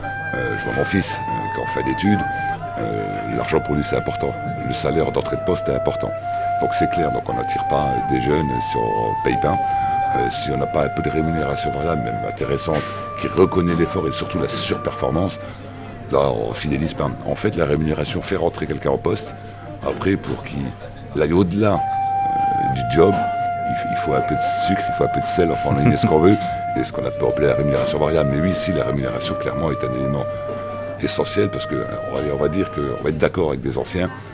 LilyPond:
\new Staff \with { instrumentName = "flute" } { \time 4/4 \tempo 4 = 58 g''4 a''4 g''8 f''4.~ | f''4 e''4 f''4 g''4 | a''4 g''4 f''2 | d''2. f''4~ |
f''1~ | f''4 g''4 f''2~ | f''2 d''4 dis''4 | d''2 dis''2 | }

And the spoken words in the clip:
euh, je vois mon fils euh, qui en fait d'études, euh, l'argent pour lui c'est important. Le salaire d'entrée de poste est important. Donc c'est clair, donc on n'attire pas des jeunes si on paye pas. si on n'a pas un peu de rémunération variable, même intéressante, qui reconnaît l'effort et surtout la surperformance, là on fidélise pas. En fait, la rémunération fait rentrer quelqu'un en poste. Après, pour qu'il aille au-delà du job, il, faut un peu de sucre, il faut un peu de sel, enfin on a ce qu'on veut, et ce qu'on peut appeler la rémunération variable. Mais oui, ici, la rémunération, clairement, est un élément essentiel parce qu'on on va dire qu'on va être d'accord avec des anciens,